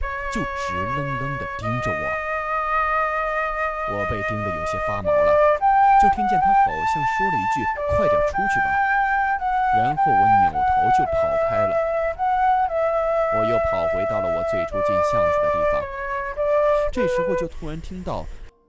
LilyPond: \new Staff \with { instrumentName = "flute" } { \time 4/4 \tempo 4 = 110 cis''2. dis''4~ | dis''1~ | dis''4~ dis''16 d''4 g''4 fis''8 g''16~ | g''16 a''2 d''4 g''8.~ |
g''4~ g''16 fis''4 g''4 fis''8.~ | fis''16 e''2 fis''4 e''8.~ | e''2. d''4~ | d''4 cis''4 d''4 b'4 | }